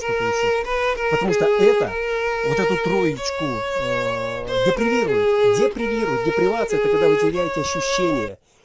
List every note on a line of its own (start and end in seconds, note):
0.00 0.64 A#4
0.65 0.95 B4
0.95 1.27 A#4
1.28 1.87 G#4
1.87 3.14 A#4
3.17 4.44 C#5
4.47 4.76 C5
4.76 5.07 A#4
5.07 5.71 G#4
5.78 6.68 A#4
6.68 7.32 G#4
7.33 8.29 C#5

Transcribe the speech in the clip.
что-то еще. Потому что это, вот эту троечку э, депривирует. Депривирует. Депривация– это когда вы теряете ощущение